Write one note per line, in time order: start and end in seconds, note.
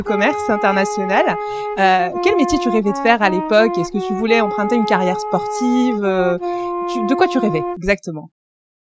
0.04 1.77 G#4
1.77 2.09 F#4
2.09 2.80 F4
2.80 3.15 C#4
3.19 3.54 D#4
3.54 3.89 F4
3.89 4.24 F#4
4.24 5.99 G#4
5.99 6.35 F#4
6.35 7.76 F4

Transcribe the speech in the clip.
commerce international. Euh, quel métier tu rêvais de faire à l'époque? Est-ce que tu voulais emprunter une carrière sportive? Euh, De quoi tu rêvais exactement?